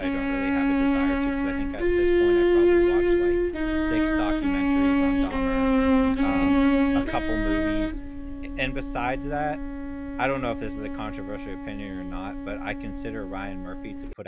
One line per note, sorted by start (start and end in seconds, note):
0.01 1.77 C#4
1.79 3.53 F4
3.53 4.42 D#4
4.42 5.30 C#4
5.30 6.16 C4
6.16 7.05 C#4
7.07 7.92 D#4
7.92 14.10 C#4